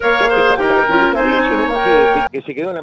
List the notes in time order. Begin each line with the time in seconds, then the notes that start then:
0.00 A#3 A#4 C#5 F5
0.29 G#4 C5
0.56 D#4 G4 A#4 G5
0.87 C#4 F4
1.13 C4 D#4 C5 G#5
1.42 C#5
1.69 A#3 A#4 G5